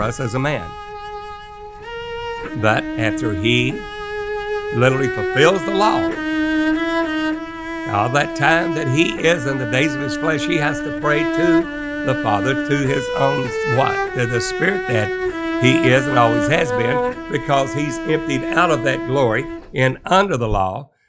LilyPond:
\new Staff \with { instrumentName = "cello" } { \time 4/4 \tempo 4 = 98 gis'2. ais'4 | dis'2 gis'2 | fis'4 e'4 dis'4 e'8 dis'8 | e'2. d'4~ |
d'2 e'4 d'4~ | d'4 b'4 a'8 g'8 fis'4~ | fis'4 e'4 d'4 b4 | e'1 | }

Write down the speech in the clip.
us as a man. But after he literally fulfills the law, all that time that he is in the days of his flesh, he has to pray to the Father, to his own what? To the Spirit that he is and always has been, because he's emptied out of that glory and under the law,